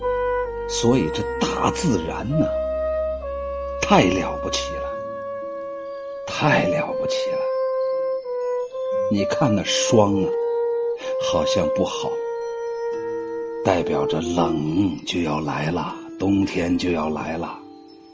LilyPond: \new Staff \with { instrumentName = "horn" } { \time 4/4 \tempo 4 = 131 b'4 ais'2.~ | ais'4 dis''2 cis''4~ | cis''1~ | cis''2 d''4 c''4~ |
c''2 b'4 c''4 | d''4 c''4 ais'2 | c''2 ais'2~ | ais'2 a'4 f'4 | }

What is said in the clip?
所以这大自然呐，太了不起了，太了不起了。你看那霜啊，好像不好，代表着冷就要来了，冬天就要来了。